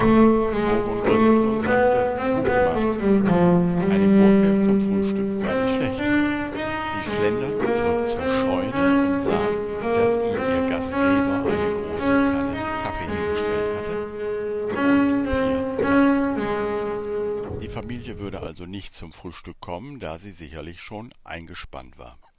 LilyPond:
\new Staff \with { instrumentName = "double bass" } { \time 4/4 \tempo 4 = 110 a4 gis4 a4 b4 | c'8 b8 a8 g8 f4 g4~ | g2 c'4 d'4 | dis'4 gis4 ais4 c'4 |
cis'4 gis4 ais4 c'4 | cis'4 gis4 cis'4 dis'4 | gis2. cis'4 | c'4 cis'4 gis2 | }